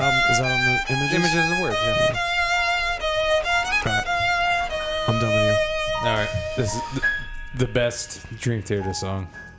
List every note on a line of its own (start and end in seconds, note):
0.00 0.42 F5
0.42 0.85 G5
0.86 1.70 G#5
1.70 2.12 D#5
2.14 2.99 F5
3.00 3.43 D#5
3.44 3.64 F5
3.64 3.71 F#5
3.71 3.82 G#5
3.86 4.05 F#5
4.05 4.69 F5
4.69 6.82 D#5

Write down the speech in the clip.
album is that on the images? Images and words. Yeah. All right, I'm done with you. All right. This is the, the best Dream Theater song,